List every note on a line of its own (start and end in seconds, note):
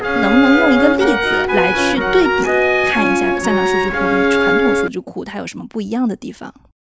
0.00 1.23 C#4
0.00 0.51 C#4
0.00 0.98 G#4
0.00 0.99 F5
0.51 0.74 B3
0.74 0.98 C#4
0.99 1.23 A#3
0.99 1.47 A#4
0.99 1.47 F#5
1.23 1.47 D#4
1.23 1.72 F#4
1.47 1.72 B3
1.47 1.96 B4
1.47 1.96 G#5
1.73 1.95 C#4
1.73 1.97 F4
1.95 2.43 F#3
1.95 2.94 F#4
1.95 2.45 A#4
1.95 2.24 F#5
2.24 2.43 A#5
2.43 2.92 B3
2.43 2.91 D#5
2.43 3.40 G#5
2.91 3.41 C#4
2.91 3.42 F4
2.91 4.87 C#5
3.41 3.90 F#3
3.41 3.91 F#4
3.41 3.92 A#5
3.92 4.88 C#4
3.92 4.88 G#4
3.92 4.88 F5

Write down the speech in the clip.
能不能用一个例子来去对比看一下向量数据库跟传统数据库它有什么不一样的地方？